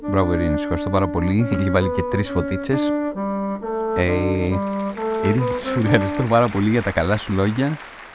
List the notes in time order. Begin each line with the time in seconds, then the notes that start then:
0.00 D4
1.38 C#4
1.78 B3
2.23 C#4
2.70 D4
3.14 G3
3.60 A3
4.04 D3
4.49 G3
4.95 A3
5.37 B3
5.63 C4
5.82 D4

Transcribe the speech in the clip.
Μπράβο, Ειρήνη. Σου ευχαριστώ πάρα πολύ. Έχει βάλει και τρεις φωτίτσες. Ε, Ειρήνη, σου ευχαριστώ πάρα πολύ για τα καλά σου λόγια.